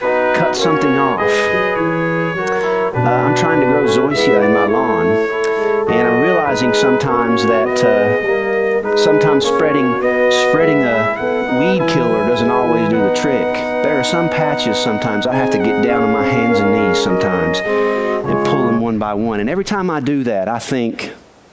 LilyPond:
<<
  \new Staff \with { instrumentName = "trumpet" } { \time 4/4 \tempo 4 = 102 b'4 cis''4 dis''4 cis''4~ | cis''4 b'2 e''8 d''8 | cis''2 dis''4 b'4 | cis''4 dis''2 b'4 |
cis''4 dis''4 e''4 fis''4 | gis''2 fis''2~ | fis''2 gis''8 fis''8 f''4~ | f''4 dis''2 cis''4 | }
  \new Staff \with { instrumentName = "horn" } { \time 4/4 fis'2 b'2 | ais'4 fis'2 e'4~ | e'4 a'2 gis'4 | fis'4. gis'8 ais'4 gis'4~ |
gis'8 fis'4. gis'4 a'8 b'8~ | b'1~ | b'2 gis'2 | ais'2 gis'8 fis'8 f'4 | }
  \new Staff \with { instrumentName = "trombone" } { \time 4/4 dis'4 cis'4 gis'2 | fis'8 e'8 d'4. cis'8 b4 | a4 e'4 fis'4 dis'4 | cis'4 b4 ais4 dis'4 |
cis'4 b4. e'4 dis'8 | e'2 dis'2~ | dis'2. cis'4~ | cis'2 c'4 gis4 | }
  \new Staff \with { instrumentName = "tuba" } { \time 4/4 b4 ais4 gis8 fis8 e4 | fis4 b,4 b8 a8 gis4 | a4. gis8 fis4 gis4 | ais4 b4 g4 gis4 |
ais4 b4 gis4 b4 | e8 fis8 gis8 e8 b2~ | b2 c'4 cis'8 c'8 | ais8 gis8 fis4 gis4 cis4 | }
>>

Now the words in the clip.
cut something off. Uh, I'm trying to grow zoysia in my lawn, and I'm realizing sometimes that uh, sometimes spreading spreading the weed killer doesn't always do the trick. There are some patches sometimes I have to get down on my hands and knees sometimes and pull them one by one. And every time I do that, I think,